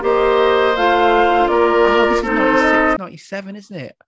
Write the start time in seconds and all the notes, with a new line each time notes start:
0.00 A#3 G4 C5 D#5
0.76 A3 F4 F5
1.47 A#3 A#4 D5
2.22 C4 D#4 A4 C5
2.61 D#5